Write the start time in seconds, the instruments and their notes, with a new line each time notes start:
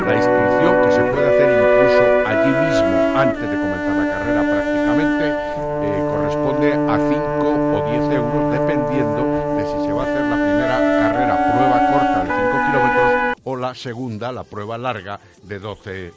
0.00 cello B2, horn D4, trumpet F#4, flute B4
1.14 cello B3, horn F#4, trumpet B4, flute D5
2.25 cello C#4, horn E4, flute E5
2.81 trumpet A4
3.34 cello D4, horn D4, flute F#5
5.56 cello D3
10.03 cello D4
10.58 flute E5
11.12 cello C#4, flute F#5
12.26 cello B3, trumpet B4, flute G#5